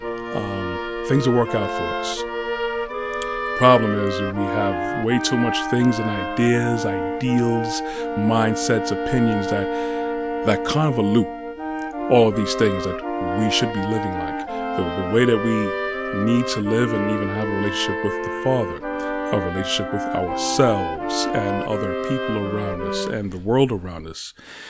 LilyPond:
<<
  \new Staff \with { instrumentName = "flute" } { \time 4/4 \tempo 4 = 83 d''4. dis''8 f''4 d''4~ | d''4 dis''4 f''4 g''4 | f''2 g''4 f''4~ | f''1 |
g''8 f''8 dis''4 f''4 g''4 | f''8 dis''8 d''4 dis''4 d''4 | c''2 d''4 e''8 f''8 | g''4 f''4 dis''4 d''4 | }
  \new Staff \with { instrumentName = "oboe" } { \time 4/4 ais'2 c''4 ais'4 | d''4. c''8 ais'8 gis'8 g'4 | c''4 ais'2.~ | ais'1~ |
ais'4 c''4 ais'2 | c''4 d''4. c''8 a'4~ | a'2 g'2 | c''8 b'8 a'8 b'8 c''4. b'8 | }
  \new Staff \with { instrumentName = "clarinet" } { \time 4/4 f'2.~ f'8 ais'8 | gis'4 g'4 f'4 dis'4~ | dis'4 d'4 dis'4 d'4~ | d'1 |
dis'8 f'8 g'4 f'4 dis'8 d'8 | c'4 g'2 f'4 | e'4 f'4 d'4 c'8 d'8 | e'4 f'4 g'4 gis'8 g'8 | }
  \new Staff \with { instrumentName = "bassoon" } { \time 4/4 ais,4 ais4 a4 ais4 | b4 c'4 d'4 dis'4 | gis4 ais4 dis4 ais4~ | ais1 |
dis'8 d'8 c'4 d'4 dis'4 | a4 b4 c'4 d'4 | a2 b4 c'4 | c4 d'4 c'4 f8 g8 | }
>>